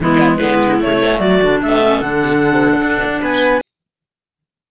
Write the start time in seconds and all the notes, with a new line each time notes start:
0.00 E3 G#3 B3 E4
0.37 G#3 B3 E4 B4
0.80 A3 C#5
1.19 F#3 F#4 D5
1.42 D3 D4
1.62 A3 A4 E5
1.82 C#4
2.00 D3 D4 F#5
2.81 D4
3.21 B3 B4 G#5